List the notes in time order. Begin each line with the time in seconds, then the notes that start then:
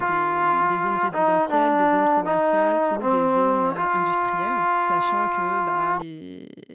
0.00 F4
1.13 D#4
1.49 D4
2.25 D#4
3.00 C4
3.76 F4